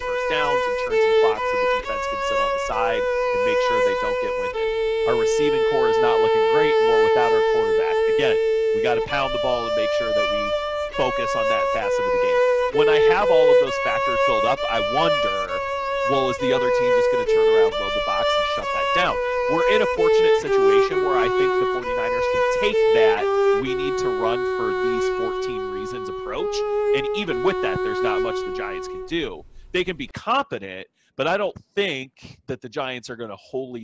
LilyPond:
\new Staff \with { instrumentName = "violin" } { \time 4/4 \tempo 4 = 66 b'4 a'8 b'8 cis''4 b'4~ | b'4 a'2.~ | a'2 d''2 | cis''4 b'4 a'8 b'8 cis''4 |
d''4 cis''4 b'4 a'8 d''8~ | d''8 cis''8 b'4 a'8 g'8 fis'4 | b'4 a'8 g'8 fis'2~ | fis'4 gis'4 fis'2 | }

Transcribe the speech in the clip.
first downs and churn some clock so the defense can sit on the side and make sure they don't get winded. Our receiving corps is not looking great, and we're without our quarterback. Again, we got to pound the ball and make sure that we focus on that facet of the game. When I have all of those factors build up, I wonder well, is the other team just going to turn around, load the box, and shut that down? We're in a fortunate situation where I think the 49ers can take that. We need to run for these 14 reasons approach. And even with that, there's not much the Giants can do. They can be competent, but I don't think that the Giants are going to wholly